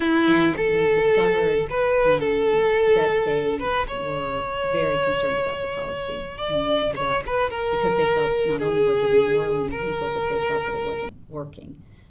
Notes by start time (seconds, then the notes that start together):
0.00 E4
0.56 A4
1.69 B4
2.20 A4
3.59 B4
3.87 C#5
6.37 D5
6.95 C#5
7.26 B4
7.50 A#4
8.58 G#4
9.70 A#4